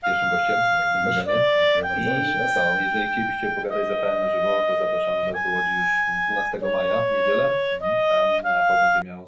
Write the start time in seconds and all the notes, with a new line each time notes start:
0.02 F5
1.25 D5
1.82 G5
3.68 D#5
5.33 G#5
6.61 C#5
7.80 D#5
8.42 F5